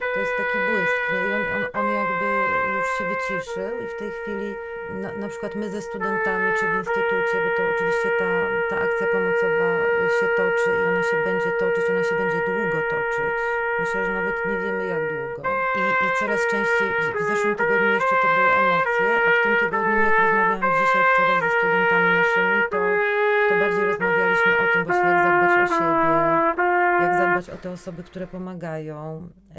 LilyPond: \new Staff \with { instrumentName = "trumpet" } { \time 4/4 \tempo 4 = 70 b'2 c''2 | ais'2. a'4 | ais'1~ | ais'1~ |
ais'2 c''4 ais'4 | gis'8 ais'8 c''4 ais'4 a'4 | c''4 ais'4. gis'4. | ais'4 f'4 e'4 f'4 | }